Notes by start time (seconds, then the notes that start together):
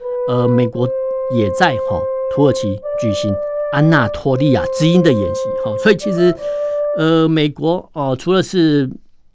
0.00 B4
0.73 C5
2.82 D5
4.26 C5
6.00 D5
6.17 E5
6.37 D5